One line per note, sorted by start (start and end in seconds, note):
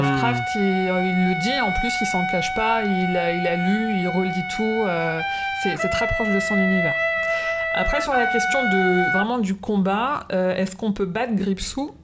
0.02 5.18 F#5
5.18 5.76 G5
5.78 8.09 E5
8.10 9.26 F#5